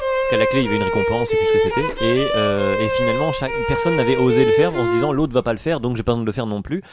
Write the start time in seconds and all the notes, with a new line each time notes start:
0.00 C5
0.63 A#4
1.28 A4
1.70 A#4
1.81 B4
1.97 C5
2.16 D5
2.57 C5
3.45 A#4
4.27 A4
4.74 F4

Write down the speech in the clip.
parce qu'à la clé il y avait une récompense et plus ce que c'était. Et, euh, et finalement chaque, personne n'avait osé le faire en se disant l'autre va pas le faire donc j'ai pas besoin de le faire non plus.